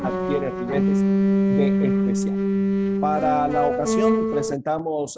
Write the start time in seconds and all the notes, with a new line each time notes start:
0.00 F#3
0.73 G3
3.16 C4
3.49 B3
3.84 A3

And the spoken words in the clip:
adquiere ribetes de especial. Para la ocasión presentamos